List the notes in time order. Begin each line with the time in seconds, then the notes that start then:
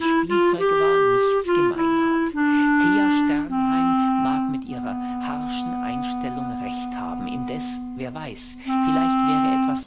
0.00 E4
0.27 F4
0.58 G4
1.44 F4
1.74 E4
2.33 D4
3.47 C4
4.62 B3
8.65 C4